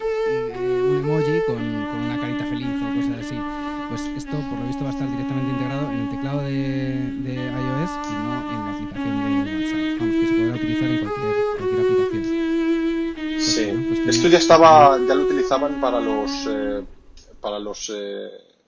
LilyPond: \new Staff \with { instrumentName = "viola" } { \time 4/4 \tempo 4 = 114 a'4 fis'4 a'4 d'4~ | d'4 cis'4 d'2 | cis'1~ | cis'2 d'2~ |
d'4 cis'4 dis'4 e'4 | dis'4 gis'4 fis'4 e'4~ | e'4 dis'4 e'2 | fis'4. cis'2~ cis'8 | }